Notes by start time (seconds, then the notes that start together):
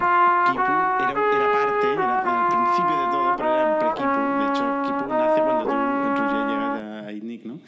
0.00 F4
0.57 F#4
1.14 G#4
1.97 F#4
2.25 F4
3.40 D#4
3.96 C#4
5.08 D#4
5.67 C#4